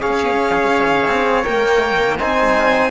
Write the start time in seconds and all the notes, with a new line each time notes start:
0.00 C#4 G#4 C#5 F5
1.07 C4
1.43 A#3 A#4 G5
2.19 C4 D#4 C5 G#5